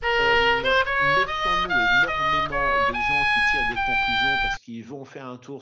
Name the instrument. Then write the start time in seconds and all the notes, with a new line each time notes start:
oboe
0.02 A#4
0.63 C5
0.85 C#5
1.26 D#5
1.68 F5
2.07 D#5
2.51 C#5
2.93 G#5
3.75 G5